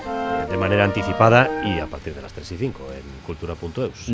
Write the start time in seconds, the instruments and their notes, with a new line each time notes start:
0.00 bassoon A3, clarinet C4, oboe C5, flute F5
0.46 bassoon A#3, clarinet F4, oboe A#4, flute D5
0.71 bassoon G#3
0.92 bassoon G3, clarinet A#3, flute D#5
1.18 bassoon F3
1.40 bassoon D#3, clarinet D#4, flute G5
1.62 bassoon F3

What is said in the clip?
eh, de manera anticipada y a partir de las 3 y 5 en cultura.eus.